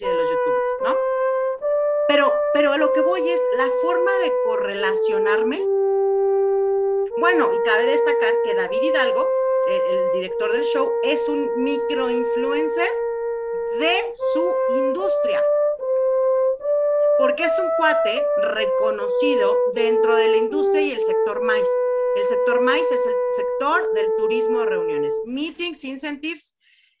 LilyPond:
\new Staff \with { instrumentName = "horn" } { \time 4/4 \tempo 4 = 76 b'4 c''4 d''4. c''8 | b'2 a'4 g'4~ | g'4 ais'2 c''4~ | c''4 ais'2.~ |
ais'2 c''4 d''4 | c''4 d''4 e''4 d''8 c''8 | b'4 a'4 g'8 a'8 b'4~ | b'2 a'2 | }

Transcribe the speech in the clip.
y de los youtubers, ¿no? Pero, pero lo que voy es la forma de correlacionarme. Bueno, y cabe destacar que David Hidalgo, el, director del show, es un microinfluencer de su industria porque es un cuate reconocido dentro de la industria y el sector maíz. El sector MAIS es el sector del turismo de reuniones, meetings, incentives